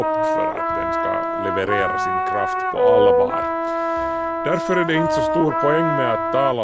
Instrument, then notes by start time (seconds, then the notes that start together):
trombone
0.00 D#4
0.55 E4
1.68 F#4
2.75 B3
3.28 E4
4.92 D#4
5.49 E4